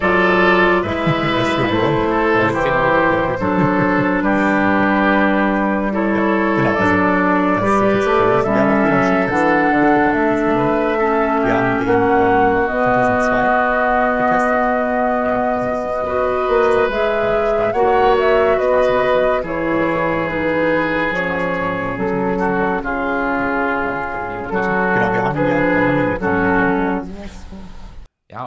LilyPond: <<
  \new Staff \with { instrumentName = "flute" } { \time 4/4 \tempo 4 = 71 d''4 e''4 c''2~ | c''4 b'2 cis''4 | d''2 e''4 fis''4 | e''2 fis''4 dis''4~ |
dis''1 | e''4 fis''8 e''8 dis''4 cis''4 | b'4 cis''4 a'4 gis'4~ | gis'4 a'4 b'4 a'4 | }
  \new Staff \with { instrumentName = "oboe" } { \time 4/4 a'4 b'4. a'8 g'4 | a'4 g'2 a'4~ | a'4 b'4 a'2~ | a'8 b'8 a'8 g'8 fis'2~ |
fis'2. b'4~ | b'4 cis''4 b'4 gis'4~ | gis'2~ gis'8 fis'8 f'4~ | f'4 fis'4 gis'4 fis'4 | }
  \new Staff \with { instrumentName = "clarinet" } { \time 4/4 f'4 e'2. | d'2. e'4 | d'4 g'4 cis'4 d'4~ | d'4 cis'2 b4~ |
b2. fis'4 | gis'4 fis'2 e'4 | dis'4 cis'2.~ | cis'2 d'4 cis'4 | }
  \new Staff \with { instrumentName = "bassoon" } { \time 4/4 fis4 gis4 a4 e4 | fis4 g2. | fis4 g8 a8 g8 fis8 e8 d8 | a2 ais4 b4~ |
b2.~ b8 ais8 | gis4 ais4 b4 e4~ | e4 f4 fis4 cis4~ | cis4 fis4 f4 fis4 | }
>>